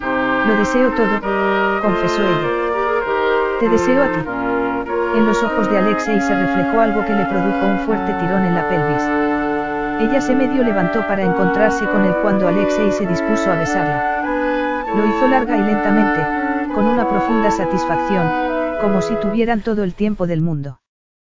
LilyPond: <<
  \new Staff \with { instrumentName = "flute" } { \time 4/4 \tempo 4 = 99 c''2 dis''2 | d''4 c''2 ais'4 | cis''4 dis''4 f''2~ | f''4 fis''2.~ |
fis''4. e''4 fis''4 d''8~ | d''4. e''4 fis''4 gis''8~ | gis''8 a''4 fis''2 gis''8 | fis''8 a''8 gis''4 fis''8 e''4. | }
  \new Staff \with { instrumentName = "oboe" } { \time 4/4 g'4. a'8 ais'4 c''4~ | c''8 ais'4. a'4 f'4 | ais'4. gis'2 a'8 | b'4 a'2.~ |
a'4. g'4 fis'4.~ | fis'8 b'4 a'2 b'8~ | b'8 cis''4 a'2 b'8 | cis''4 b'2. | }
  \new Staff \with { instrumentName = "clarinet" } { \time 4/4 dis'2 g'4 f'4~ | f'8 g'16 gis'16 g'4 f'8 dis'8 cis'4 | f'4 dis'4 cis'2~ | cis'2 d'2~ |
d'2~ d'8 cis'4 d'8 | e'8 fis'4 e'4 d'4.~ | d'8 e'4 d'2~ d'8 | e'2 dis'4 gis'4 | }
  \new Staff \with { instrumentName = "bassoon" } { \time 4/4 c4 c'4 g4 a4 | ais4 dis4 f4 ais,4 | ais4 c'4 cis'2 | cis4 fis4 d2~ |
d4. d'4 ais4 b8~ | b8 d'4 cis'4 d'4 b8~ | b8 a4 d'4. cis'8 b8~ | b8 a8 b2 e4 | }
>>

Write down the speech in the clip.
Lo deseo todo, confesó ella. Te deseo a ti. En los ojos de Alexei se reflejó algo que le produjo un fuerte tirón en la pelvis. Ella se medio levantó para encontrarse con él cuando Alexei se dispuso a besarla. Lo hizo larga y lentamente, con una profunda satisfacción, como si tuvieran todo el tiempo del mundo.